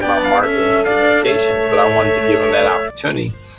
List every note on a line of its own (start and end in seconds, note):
0.00 0.44 B3
0.00 0.41 D4
0.00 0.42 D5
0.00 0.21 G5
0.23 0.41 F5
0.41 0.85 C#4
0.41 2.90 A4
0.41 0.83 E5
0.41 0.85 E5
0.84 1.26 D4
0.84 1.24 D5
0.84 1.26 F5
1.24 2.90 A3
1.24 2.90 C#5
1.24 2.90 E5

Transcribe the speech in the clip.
about marketing and communications, but I wanted to give him that opportunity.